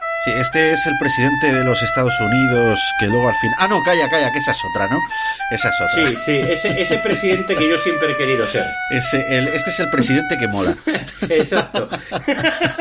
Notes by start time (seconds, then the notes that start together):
0.00 E5
0.52 G5
1.01 A5
1.52 E5
2.06 F5
2.54 G5
3.08 A5
3.58 A#5
4.05 A5
4.58 A#5
5.09 A5
5.38 G5
5.59 F5
6.14 E5
7.52 D5
8.54 F#5
9.03 E5
10.06 F#5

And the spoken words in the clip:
Sí, este es el presidente de los Estados Unidos que luego al fin... Ah, no, calla, calla, que esa es otra, ¿no? Esa es otra. Sí, sí, ese, ese presidente que yo siempre he querido ser. Ese, el, este es el presidente que mola. Exacto.